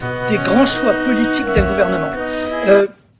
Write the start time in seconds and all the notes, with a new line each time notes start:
0.00 B2 B3 F#4 D#5
0.34 C#4
0.72 B3 D#4
1.42 A#3 C#4 E5
2.13 B3 D#4 D#5
2.49 E4 G#4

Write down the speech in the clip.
des grands choix politiques d'un gouvernement. Euh,